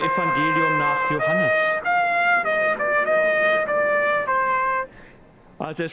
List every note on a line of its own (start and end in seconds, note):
0.00 1.19 C5
1.19 1.80 D#5
1.84 2.44 F5
2.44 2.75 D#5
2.78 3.05 D5
3.05 3.66 D#5
3.67 4.27 D5
4.27 4.88 C5